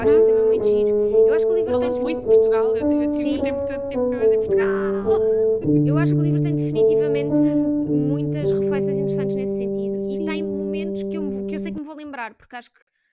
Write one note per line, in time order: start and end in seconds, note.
0.02 0.58 A3
0.58 1.11 G#3
1.11 1.66 A3
1.66 2.23 B3
2.26 2.80 A3
2.80 3.36 D4
3.38 3.94 C#4
3.94 4.19 B3
4.19 4.47 A3
4.48 5.04 G3
5.04 5.60 A3
5.64 6.74 D3
6.74 7.29 A3
7.29 7.85 D4
7.85 8.41 D3
8.41 11.77 G3